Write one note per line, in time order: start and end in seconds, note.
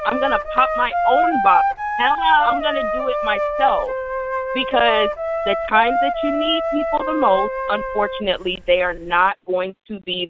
0.00 0.43 D5
0.44 0.87 D#5
0.91 1.31 F5
1.31 1.73 G5
1.77 2.17 G#5
2.17 2.38 G5
2.39 2.59 F5
2.59 2.99 D#5
2.99 3.85 D5
3.86 4.71 C5
4.71 5.14 D5
5.16 5.69 E5
5.71 6.13 F5
6.13 6.99 E5
6.99 8.27 C5